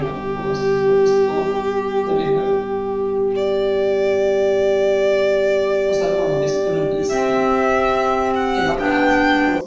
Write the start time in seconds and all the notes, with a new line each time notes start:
0.00 G3 B3 G4
3.35 D5
7.08 C4 E5
8.34 F#5
8.78 B3 D4 G5